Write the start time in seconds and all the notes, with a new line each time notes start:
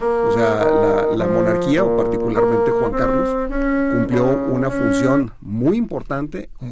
0.00 A#3
0.58 D#3
1.18 F3
1.74 A#2
2.34 A#3
2.91 C4
3.49 C#4
4.10 C#3
4.67 C#4